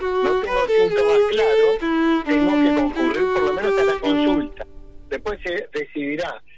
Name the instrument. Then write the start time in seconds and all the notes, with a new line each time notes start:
violin
0.00 F#4
0.46 B4
0.67 A4
0.90 G#4
1.34 A4
1.81 E4
2.25 D4
2.94 E4
3.15 F#4
3.62 G4
4.02 D4